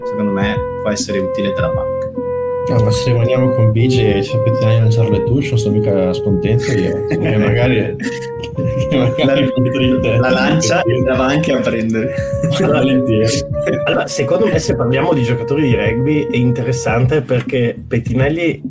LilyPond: \new Staff \with { instrumentName = "horn" } { \time 4/4 \tempo 4 = 112 b'2 c''2 | b'2 c''4 g'4 | c''4 ais'4 gis'2~ | gis'2. ais'4 |
c''1~ | c''2~ c''16 cis''4.~ cis''16~ | cis''4~ cis''16 d''4 cis''4 ais'8.~ | ais'1 | }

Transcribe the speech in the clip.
secondo me, può essere utile della panca. No, ma se rimaniamo con Bigi e ci appettiamo a lanciare le non sono mica scontento io. Che magari, che magari la, la lancia e la va anche a prendere. Allora, allora, secondo me, se parliamo di giocatori di rugby, è interessante perché Pettinelli,